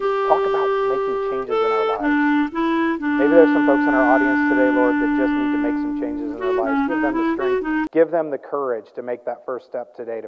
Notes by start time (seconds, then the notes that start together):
0.00 G4
1.47 A4
1.99 D4
2.52 E4
2.98 D4
6.38 F#4
6.62 C#4
6.88 D#4
7.11 E4
7.37 F#4
7.61 D#4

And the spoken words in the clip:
talk about making changes in our lives. Maybe there's some folks in our audience today, Lord, that just need to make some changes in their lives. Give them the strength, give them the courage to make that first step today to